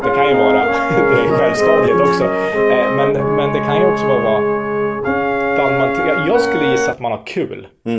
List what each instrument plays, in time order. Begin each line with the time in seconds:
0.00 tuba C#4, trombone F4, horn G#4, trumpet F5
0.29 tuba C4, trombone D#4
0.62 tuba A#3, trombone C#4, horn A#4
0.95 tuba G#3
1.26 tuba F#3, trumpet D#5
1.55 tuba G#3, trombone C4, horn G#4
1.88 tuba F3, trombone C#4, trumpet C#5
2.20 tuba F#3, horn A#4, trumpet D#5
2.51 tuba G#3, trombone C4, horn G#4
3.13 tuba C#3, trombone G#3, trumpet C#5
5.03 trombone C#4, tuba C#4, trumpet F5
6.28 tuba A#3, horn A#4, trumpet F#5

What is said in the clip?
Det kan ju vara direkt självskadligt också. Eh, men, men det kan ju också bara vara Fan, man, jag skulle gissa att man har kul